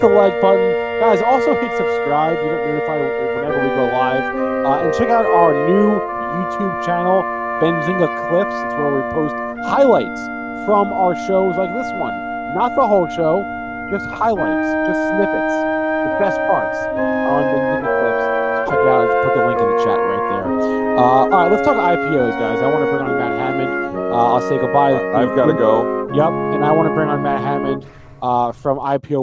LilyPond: <<
  \new Staff \with { instrumentName = "trumpet" } { \time 4/4 \tempo 4 = 69 f''1 | g''4 dis''2 d''4~ | d''2. f''4~ | f''1~ |
f''8 g''2. gis''8~ | gis''8 g''4 f''4 cis''4 dis''8~ | dis''8 f''4 fis''4 f''4 dis''8~ | dis''2 cis''2 | }
  \new Staff \with { instrumentName = "horn" } { \time 4/4 d''1~ | d''4 c''2 ais'4~ | ais'1~ | ais'1~ |
ais'2.~ ais'8 c''8~ | c''8 cis''4 c''4 ais'4 gis'8~ | gis'4. ais'4 f'4 ais'8~ | ais'4 gis'8 fis'8 f'2 | }
  \new Staff \with { instrumentName = "trombone" } { \time 4/4 ais'1 | g'2 f'2~ | f'2. d'4~ | d'1~ |
d'8 dis'2.~ dis'8~ | dis'8 e'4 f'2 dis'8~ | dis'8 cis'2.~ cis'8~ | cis'4 c'4 gis2 | }
  \new Staff \with { instrumentName = "tuba" } { \time 4/4 ais1 | b4 c'8 ais8 a4 ais4~ | ais1~ | ais1~ |
ais8 dis'2 cis'4 c'8~ | c'8 ais4 a4 ais4 c'8~ | c'8 cis'4 ais4 gis4 fis8~ | fis4 gis4 cis2 | }
>>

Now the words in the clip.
the like button, guys. Also hit subscribe. You get notified whenever we go live. Uh, and check out our new YouTube channel, Benzinga Clips. It's where we post highlights from our shows like this one. Not the whole show, just highlights, just snippets. The best parts are on Benzinga Clips. So check it out. I just put the link in the chat right there. Uh, all right, let's talk IPOs, guys. I want to bring on Matt Hammond. Uh, I'll say goodbye. I've got to go. Yep, and I want to bring on Matt Hammond uh, from IPO